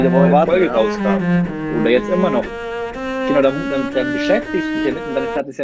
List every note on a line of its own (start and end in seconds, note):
0.00 0.46 F3
0.51 0.74 A#3
0.74 0.98 G#3
0.98 1.20 G3
1.20 1.44 F3
1.48 1.94 D#3
1.94 2.43 G#3
2.45 2.94 A#3
2.94 3.43 C4
3.44 3.92 C#4
3.92 4.41 D4
4.45 4.91 D#4
4.91 5.40 A#3